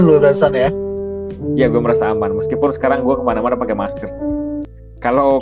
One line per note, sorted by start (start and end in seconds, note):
0.00 1.38 G3
1.40 1.85 D3
1.85 2.78 A3
2.81 3.73 B3
3.73 4.19 C#4
4.19 4.65 D4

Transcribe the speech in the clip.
lu dari sana ya. ya gue merasa aman meskipun sekarang gue ke mana-mana pakai masker sih kalau